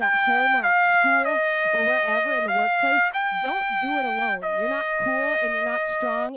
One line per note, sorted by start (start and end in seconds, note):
0.00 0.62 G5
0.62 1.25 F5
1.25 2.48 D#5
2.48 3.11 F5
3.13 4.39 G5
4.42 6.29 D#5